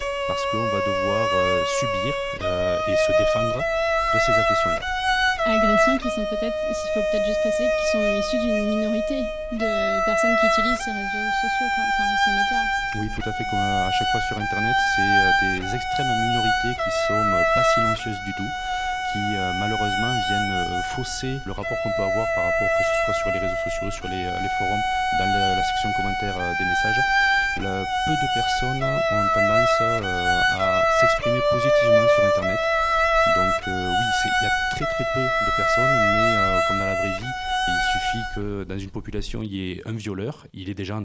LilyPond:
\new Staff \with { instrumentName = "violin" } { \time 4/4 \tempo 4 = 50 cis''2 dis''4 e''4 | fis''8 e''8 dis''2. | e''4 g''2 fis''4 | g''4 fis''4 e''4 fis''4~ |
fis''2 e''2 | fis''2 g''4 fis''4 | e''4 fis''8 e''8 d''4 e''4 | fis''4 e''2 fis''4 | }